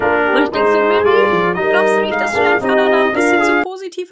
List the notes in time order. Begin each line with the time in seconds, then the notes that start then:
0.00 A#3 D4 F4 A#4
0.25 G4
0.53 G#3 D#4 G#4 C5
1.03 G3 F4 D5
1.31 F3
1.54 G3 D#4 D#5
1.60 A#4
2.08 G#3 G#4 F5
2.34 A#3 D4
2.60 C4 D#4 G4 D#5
3.12 D4 F4 A#4 F5
3.38 G#4